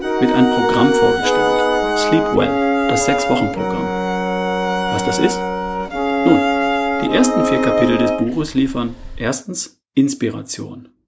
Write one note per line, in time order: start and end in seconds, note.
0.00 0.60 D#4
0.00 1.18 F#4
0.00 1.18 A#4
0.00 2.36 F#5
0.60 1.19 A#3
1.18 1.80 B3
1.18 2.36 D#4
1.18 3.53 G#4
1.81 2.37 G#3
2.36 7.04 C#4
2.36 2.95 C#4
2.36 3.56 F5
2.97 3.54 C#3
3.53 5.90 F#3
3.53 5.88 A#4
3.53 5.89 F#5
5.89 7.07 C#4
5.89 8.26 G#4
5.89 7.07 F5
7.04 8.25 C4
7.04 8.22 D#4
7.11 8.28 D#5